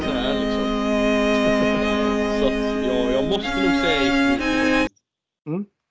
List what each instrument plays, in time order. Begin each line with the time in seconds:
0.00 cello G#3, viola C4, violin G#4 D#5
3.41 viola C#4, cello C#4, violin F5
4.39 cello C4, viola D#4, violin G#5